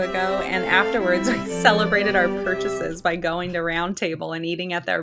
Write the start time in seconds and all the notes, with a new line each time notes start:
0.00 C4 G4 E5
0.51 A3 A4 F5
0.99 G3 E4 E5
1.44 F3 A4 D5
1.93 G3 B3 G4
2.43 C3 G3 E5